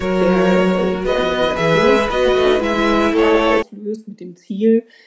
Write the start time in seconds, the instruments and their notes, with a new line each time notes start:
0.00 cello F#3, viola F#4, violin A#4 C#5
1.04 cello B3, violin B4 D#5
1.55 cello E3, viola G#4, violin E5
1.82 cello G#3
2.09 cello B3, viola F#4, violin D#5
2.35 cello A3
2.60 cello G#3, viola E4, violin E5
3.12 cello A3, violin A4 C#5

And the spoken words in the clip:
der äh, so eine Reaktionskette, eine Kaskade auslöst mit dem Ziel,